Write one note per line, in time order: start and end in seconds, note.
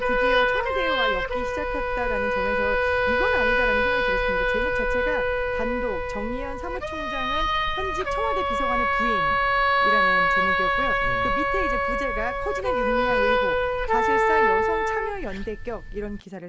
0.00 0.63 B4
0.65 1.28 C5
1.29 6.81 B4
6.81 8.04 D#5
8.04 12.62 C#5
12.63 13.88 B4
13.88 15.14 A4